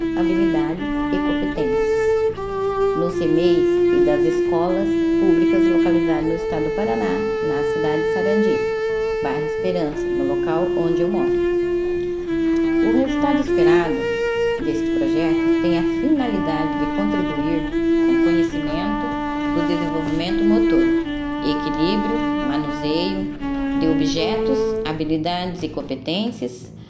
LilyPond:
\new Staff \with { instrumentName = "viola" } { \time 4/4 \tempo 4 = 77 e'4 d'4 a'4 g'4 | f'2 e'2 | a'1~ | a'8. f'2. e'16~ |
e'8. d'8 f'8 ais'4 e'4~ e'16~ | e'8. d'2 e'4 d'16~ | d'2 e'4 d'4~ | d'2 cis'4 a4 | }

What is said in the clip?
habilidades e competências nos CMEIs e das escolas públicas localizadas no estado do Paraná, na cidade de Sarandi, bairro Esperança, no local onde eu moro. O resultado esperado deste projeto tem a finalidade de contribuir com conhecimento do desenvolvimento motor, equilíbrio, manuseio de objetos, habilidades e competências